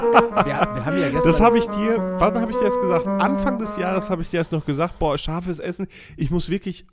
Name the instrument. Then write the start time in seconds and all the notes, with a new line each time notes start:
bassoon
0.00 A#3
0.30 G#3
0.86 C#4
1.11 B3
1.38 A#3
1.66 G#3
1.95 F#3
2.49 B3
3.03 G3
3.61 G#3